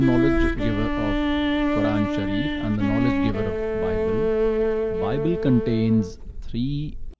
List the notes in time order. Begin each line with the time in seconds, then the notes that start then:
0.00 E4
0.58 D4
2.79 C#4
3.33 A3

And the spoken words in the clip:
knowledge giver of Quran Sharif and the knowledge giver of Bible. Bible contains three